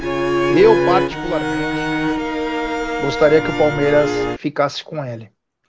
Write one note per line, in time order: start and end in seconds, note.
0.00 1.11 C#3
0.00 1.10 F4
0.00 0.56 C#5
0.00 1.09 G#5
0.56 1.09 B4
1.09 2.17 D#3
1.09 3.28 D#4
1.09 3.81 A#4
1.09 2.19 F#5
2.17 3.26 A#3
2.17 4.36 F5
3.28 4.36 A#2
3.28 4.36 D4
3.83 4.36 G#4